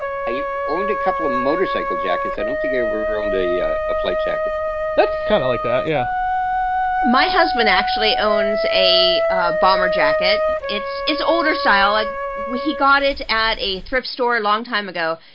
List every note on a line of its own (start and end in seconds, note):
0.00 2.35 C#5
2.36 5.89 D#5
5.91 8.24 F#5
8.24 9.42 E5
9.42 10.59 D#5
10.60 12.96 C#5